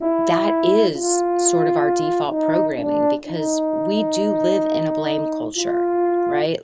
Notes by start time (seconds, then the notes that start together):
0.00 E4
0.94 F4
2.28 D#4
2.76 D4
3.26 D#4
5.55 F4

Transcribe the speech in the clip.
that is sort of our default programming because we do live in a blame culture right?